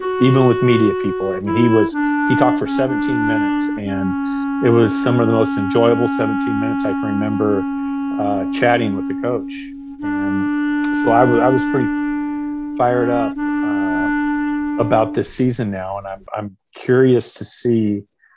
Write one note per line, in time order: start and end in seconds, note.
0.00 1.42 F#4
1.44 1.90 E4
1.90 2.61 D4
2.61 2.85 C#4
2.85 3.80 D4
3.82 9.99 C#4
9.99 12.85 D4
12.86 13.33 C#4
13.34 15.24 D4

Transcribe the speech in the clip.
even with media people. I mean, he was he talked for 17 minutes, and it was some of the most enjoyable 17 minutes I can remember uh, chatting with the coach. And so I was, I was pretty fired up uh, about this season now. And I'm, I'm curious to see